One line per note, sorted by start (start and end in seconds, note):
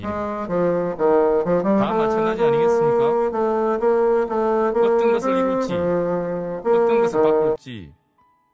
0.02 0.47 G#3
0.47 0.95 F3
0.97 1.45 D#3
1.45 1.63 F3
1.63 1.86 G3
1.87 2.35 A3
2.37 3.31 A#3
3.31 3.79 A3
3.79 4.26 A#3
4.29 4.73 A3
4.73 5.20 A#3
5.20 5.68 C4
5.68 6.62 F3
6.63 7.10 A#3
7.11 7.56 D#3